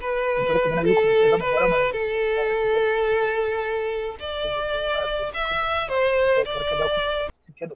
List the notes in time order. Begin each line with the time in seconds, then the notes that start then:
0.00 B4
0.84 A4
1.39 B4
1.92 A4
4.20 D5
5.33 E5
5.88 C5
6.45 D5